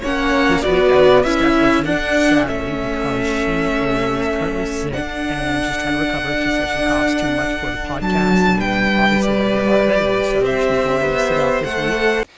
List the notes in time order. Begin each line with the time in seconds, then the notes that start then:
0.00 A#3 C#4 C#5 F#5
0.62 B3 F#4 B4 D5
1.23 C#4 E4 E5
1.54 A4
1.84 D4 F#5
2.46 A3 C#4 E5
4.91 D4 F#5
8.01 F#3 A5
8.57 G3 B4 G5
9.21 G4 D5
10.40 C4 C5 E5
11.00 B3
11.63 A3 A4 F#5